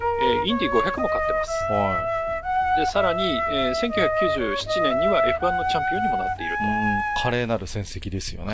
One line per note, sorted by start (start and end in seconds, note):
0.00 0.47 A#4
0.48 0.97 C#5
0.97 1.46 D#5
1.46 2.42 E5
2.42 2.91 F#5
2.93 3.89 E5
3.89 4.37 D#5
4.38 4.62 C#5
4.66 4.89 D#5
4.89 5.38 E5
5.39 6.36 F#5
6.37 7.31 G#5